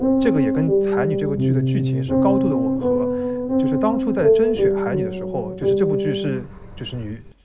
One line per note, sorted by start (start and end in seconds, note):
0.00 0.66 C4
0.66 1.37 G3
1.37 2.08 C3
2.09 2.79 C4
2.81 3.49 B3
3.49 4.19 C4
4.21 4.56 A3
4.57 4.90 G3
4.90 5.60 F#3
5.61 6.31 G3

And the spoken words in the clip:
这个也跟海女这个剧的剧情是高度的吻合。就是当初在甄选海女的时候，就是这部剧是就是女